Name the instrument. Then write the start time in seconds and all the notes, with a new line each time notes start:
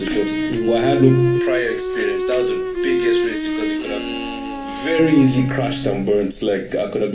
viola
0.00 D#4
0.54 F4
1.65 F#4
2.74 F4
3.28 D#4
3.84 C#4